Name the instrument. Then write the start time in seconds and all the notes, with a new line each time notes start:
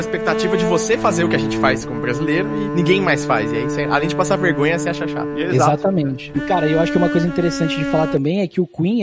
cello
0.00 A3
0.90 A2
1.80 D3
6.36 D4
7.27 C#4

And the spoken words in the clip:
expectativa de você fazer o que a gente faz como brasileiro e ninguém mais faz. E aí, você, além de passar vergonha, você acha chato. Exatamente. E, cara, eu acho que uma coisa interessante de falar também é que o Queen,